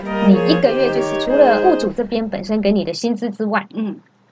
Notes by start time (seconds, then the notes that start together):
0.00 G3 A#3 A#4 D#5
0.31 F3 G#4 C#5
0.63 D#3 D#4 G4 C5
0.95 C#5
1.27 G#3 G#4 C5